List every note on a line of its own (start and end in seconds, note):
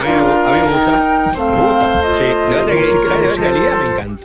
0.00 0.68 D4
0.00 0.70 F4
0.00 1.33 A#4
0.00 0.69 F5
0.68 1.35 D#4
0.68 1.34 D#4
0.68 1.37 G5
1.33 2.68 A3
1.33 2.01 C4
1.33 2.67 C5
1.33 2.02 F5
2.02 4.01 F4
2.02 2.69 D#5
2.68 3.33 A#3
2.68 3.34 A#4
2.68 3.35 C#5
3.33 4.00 F3
3.33 4.01 A4
3.33 4.01 C5